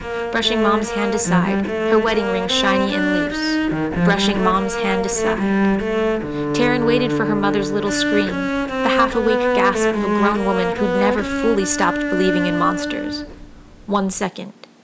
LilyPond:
\new Staff \with { instrumentName = "cello" } { \time 4/4 \tempo 4 = 145 ais4 a4 ais4 f8 g8 | a4 ais4 c'4 d'4 | dis'4 dis8 f8 g8 a8 ais4~ | ais8 a8 g4 a4 d4~ |
d2. d'4 | cis'4 c'4 b4. a8 | gis4 ais4 b4 cis'4 | d'1 | }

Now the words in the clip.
brushing Mom's hand aside, her wedding ring shiny and loose, brushing Mom's hand aside. Taryn waited for her mother's little scream, the half awake gasp of a grown woman who'd never fully stopped believing in monsters. One second.